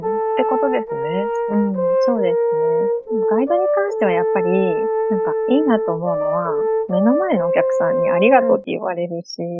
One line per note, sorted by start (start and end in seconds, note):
0.01 0.87 A4
0.87 1.74 A#4
1.74 2.15 C5
2.15 3.01 A#4
3.06 3.46 A4
3.46 3.88 D5
3.88 6.04 A4
6.04 6.45 D5
6.45 6.88 A4
6.89 7.32 D5
7.33 8.63 C5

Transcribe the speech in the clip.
ってことですね。うん、そうですね。ガイドに関してはやっぱり、なんか、いいなと思うのは、目の前のお客さんにありがとうって言われるし、